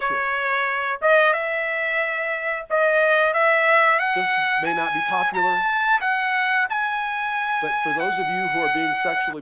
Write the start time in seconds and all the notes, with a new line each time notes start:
0.00 C#5
1.02 D#5
1.33 E5
2.69 D#5
3.33 E5
3.99 F#5
4.65 G#5
5.33 A5
6.00 F#5
6.69 G#5
7.99 F#5